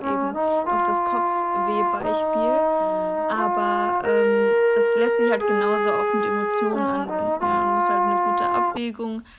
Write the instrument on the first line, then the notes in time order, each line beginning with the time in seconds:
trombone
0.00 C#4
0.34 D#4
0.65 F4
2.03 D#4
3.36 F4
4.03 A#4
5.39 G#4
6.73 C#4
7.08 D#4
7.40 F4